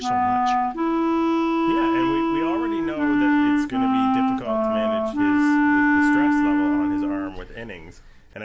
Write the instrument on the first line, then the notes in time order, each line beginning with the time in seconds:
clarinet
0.00 B3
0.74 E4
2.94 D4
3.68 C4
4.42 A3
5.13 D4